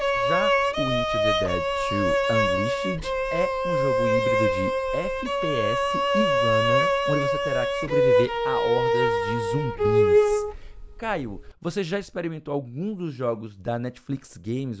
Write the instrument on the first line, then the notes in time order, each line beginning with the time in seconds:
violin
0.00 C#5
0.73 D#5
1.47 C#5
3.03 C5
5.25 C#5
7.89 B4
8.27 A#4
9.76 G#4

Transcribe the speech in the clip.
Já o Into the Dead 2 Unleashed é um jogo híbrido de FPS e runner, onde você terá que sobreviver a hordas de zumbis. Caio, você já experimentou algum dos jogos da Netflix Games?